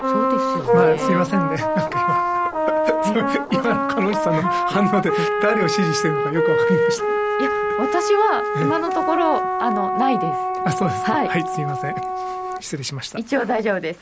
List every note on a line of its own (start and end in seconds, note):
0.00 0.63 C4
0.65 0.97 A#3
0.98 1.28 C4
1.28 1.59 C#4
1.59 1.90 D#4
1.91 2.53 F4
2.53 3.16 D#4
3.17 3.48 C#4
3.51 3.63 C4
3.63 4.10 C#4
4.12 4.42 D#4
4.42 4.73 F4
4.73 5.04 F#4
5.07 6.34 G#4
6.34 6.97 A#4
6.98 8.85 G#4
8.85 12.64 F#4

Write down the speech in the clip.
そうですよね。まあ、すみませんね。なんか今、今の鹿内さんの反応で 誰を支持してるのかよく分かりました。いや私は今のところあのないです。あそうですか。ははいい、すいません。失礼しました。一応大丈夫です。